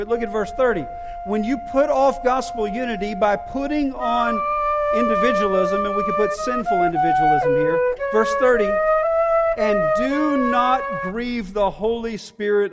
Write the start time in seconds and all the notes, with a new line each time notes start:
0.00 F5
3.98 D#5
4.24 D5
6.36 D#5
6.64 F5
6.92 F#5
7.41 B4
7.98 C#5
8.53 D#5
9.02 E5
9.56 D#5
10.09 C#5